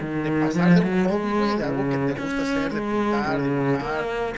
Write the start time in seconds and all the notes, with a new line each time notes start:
0.00 D#3
0.54 F3
0.83 F#3
1.09 G#3
1.61 C#3
2.18 C#4
2.70 G#3
3.25 C#3
3.80 A#3